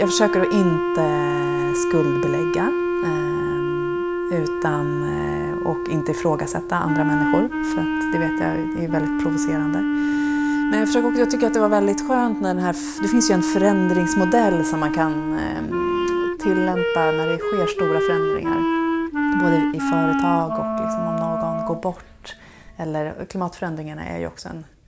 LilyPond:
\new Staff \with { instrumentName = "clarinet" } { \time 4/4 \tempo 4 = 88 f'1~ | f'1~ | f'2 d'4 dis'4~ | dis'4 d'2.~ |
d'2. dis'4~ | dis'2. f'4 | dis'8 ais'4 gis'8 g'4 e'4 | d'4 cis'4 a2 | }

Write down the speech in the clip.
Jag försöker att inte skuldbelägga ehm, utan, eh, och inte ifrågasätta andra människor, för att det vet jag är väldigt provocerande. Men jag, försöker också, jag tycker att det var väldigt skönt när den här, det finns ju en förändringsmodell som man kan ehm, tillämpa när det sker stora förändringar både i företag och liksom om någon går bort. Eller klimatförändringarna är ju också en,